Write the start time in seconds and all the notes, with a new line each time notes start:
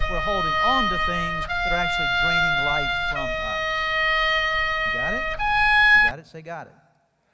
0.00 D#5
1.48 F5
3.14 D#5
5.39 G#5